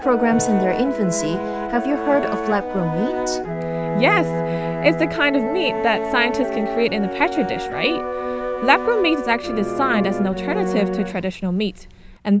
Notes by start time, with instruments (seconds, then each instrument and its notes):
0.00 cello A3, horn D#4, flute B4 F#5
0.84 cello G#3, horn E4, flute E5
1.30 flute F#5
1.71 cello A3, flute C#5
2.57 cello B3, horn D#4, flute B4
3.01 flute F#4
3.43 cello E3, horn B3, flute G#4 E5
5.14 cello A3, horn C#4, flute A4
6.41 flute G4
6.85 cello A#3, flute F#4 F#5
7.71 horn B3, cello B3, flute D5
9.41 cello B2, horn G#3, flute F4
10.28 cello F#3, horn A#3, flute F#4 C#5